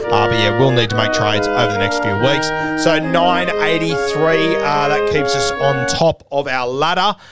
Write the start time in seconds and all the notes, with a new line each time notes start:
0.00 F4 A#4 D5
0.07 A#3
0.67 G#4
0.88 B3 D#4 F#4 D#5
1.12 A#3
1.32 G#3 B4 F5
1.72 A#3 D4 A#4
2.16 D#3 D#4 G5
2.60 D#4
3.01 C4 G#4 D#5
3.22 A#4
3.43 G#3 G#4 C5
3.88 C#4 C#5 F5
4.08 D#5
4.28 G3 A#4
4.71 G#3 G#4 C5
5.14 C#4 C#5 F5
5.56 A#3 C#4 F#5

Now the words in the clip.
Uh, but yeah, we'll need to make trades over the next few weeks. So 983. Uh, that keeps us on top of our ladder